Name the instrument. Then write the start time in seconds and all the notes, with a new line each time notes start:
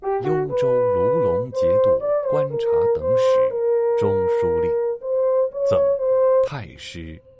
horn
0.02 G4
0.23 F#4
0.49 B4
1.52 C5
2.00 D5
2.24 C5
2.50 A#4
3.00 C5
3.50 A#4
5.01 C5
5.51 C#5
5.98 C5